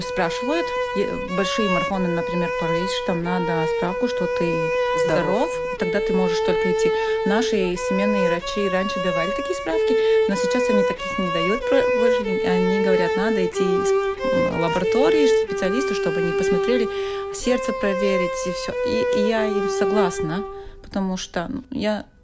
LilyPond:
\new Staff \with { instrumentName = "violin" } { \time 4/4 \tempo 4 = 93 b'2 cis''4 b'4~ | b'4 ais'4 b'2~ | b'4 a'2. | b'4 cis''2 a'4 |
b'4 cis''4 b'4 a'4~ | a'4 g'4 c''8 ais'8 a'4 | g'2. c''4~ | c''4 b'4 g'2 | }